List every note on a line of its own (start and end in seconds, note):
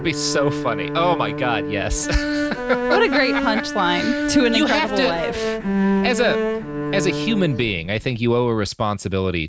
0.00 2.02 D3
2.02 2.53 D4
2.55 3.06 B3
3.06 3.56 C#4
3.56 4.84 D4
4.86 5.12 C4
5.14 5.34 A#3
5.34 5.59 A3
5.63 6.10 G3
6.10 6.61 A3
6.61 7.64 D3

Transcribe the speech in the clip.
be so funny. Oh my god, yes. what a great punchline to an You incredible to- life. as a as a human being, I think you owe a responsibility